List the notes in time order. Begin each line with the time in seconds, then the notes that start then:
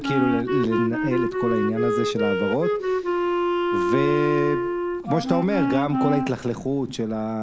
0.00 C#4
0.44 F#4
0.68 F4
0.89 D#4
1.09 F4
1.30 F#4
1.72 G#4
2.14 A#4
2.59 G#4
2.79 F#4
3.02 F4
5.03 A#3
5.23 C4
5.46 C#4
5.87 C4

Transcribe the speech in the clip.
כאילו לנהל את כל העניין הזה של ההעברות, וכמו שאתה אומר, גם כל ההתלכלכות של